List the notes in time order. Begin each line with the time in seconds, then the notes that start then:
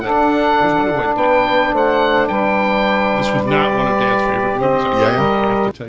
0.00 D4 A4 F#5
1.15 B3 B4 G5
1.72 A3 C5 F#5
2.27 G3 B4 G5
3.45 G4 D5
4.58 C4 C5 D#5
5.13 G3 A#4